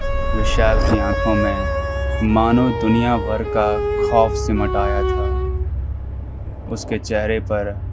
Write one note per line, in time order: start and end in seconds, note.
0.00 2.26 C#5
2.28 3.42 A#4
3.42 4.53 G#4
4.53 5.67 F#4